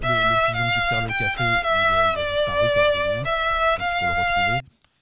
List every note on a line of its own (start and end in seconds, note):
0.02 0.53 E5
0.53 1.07 F5
1.09 1.36 G5
1.37 1.63 F5
1.63 2.15 E5
2.15 3.23 D5
3.24 3.78 E5
3.79 4.60 F5